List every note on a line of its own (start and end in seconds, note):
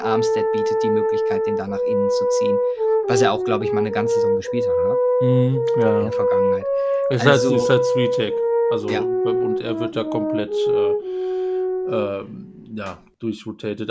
0.00 1.65 A4
1.67 2.77 B4
2.77 3.03 A4
3.03 3.31 G4
3.32 3.60 F#4
3.60 3.87 G#4
3.87 4.42 A#4
4.44 5.52 B4
5.52 6.07 A#4
6.07 6.60 B4
6.60 7.15 C#5
7.17 8.27 B4
8.27 8.81 A#4
8.81 9.63 F#4
9.64 9.92 E4
9.93 10.46 D#4
10.46 11.01 G#4
11.01 12.11 F#4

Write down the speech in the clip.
Armstead bietet die Möglichkeit, den da nach innen zu ziehen. Was er auch, glaube ich, mal eine ganze Saison gespielt hat, oder? Mm, ja. In der Vergangenheit. Ist halt- also, halt, ist halt Sweet Tech. Also, ja. und er wird da komplett äh, äh, ja, durchrotated.